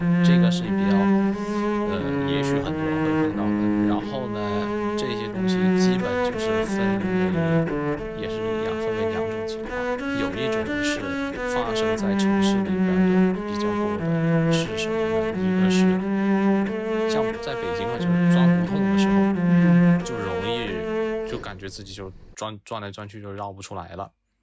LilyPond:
\new Staff \with { instrumentName = "cello" } { \time 4/4 \tempo 4 = 90 f4 g4 gis4 cis4 | dis4 gis,4 gis2 | fis4 b8 a8 g8 fis8 e8 d8 | a2~ a8 b8 cis'8 a8 |
d'8 cis'8 b8 a8 g4 fis4 | gis4 e4 a4 fis4 | g4 a4 ais4 f4 | g4 f4 ais4 a4 | }